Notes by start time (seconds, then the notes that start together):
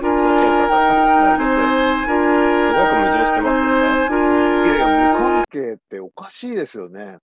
0.00 D4 F4 A#4 G#5
0.69 D#4 G5
1.36 C4 C5 G#5
2.07 D4 F4 A#4
2.73 D#4 G5
3.42 C4 C5 G#5
4.07 D4 F4 A#4
4.77 D#4 G5
5.12 F4 G#5